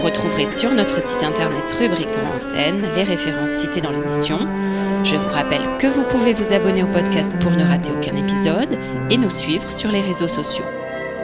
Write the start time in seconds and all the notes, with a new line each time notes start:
0.00 G#3
0.54 C#4
1.02 B3
1.26 A3
1.54 E4
2.02 A3
2.28 B3
2.41 C#4
2.80 A3
3.04 D4
3.80 D3
4.28 G3
5.31 C4
5.85 B3
6.32 A3
6.79 G3
7.32 F3
7.82 D3
8.10 G3
8.60 C3